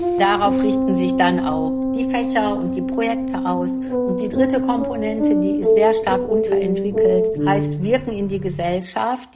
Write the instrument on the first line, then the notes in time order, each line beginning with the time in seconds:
tuba
0.00 F4
0.44 C4
3.89 B3
4.34 C4
4.78 C#4
5.18 D4
5.62 A3
6.07 B3
6.27 A3
6.47 G3
6.93 A3
7.35 D3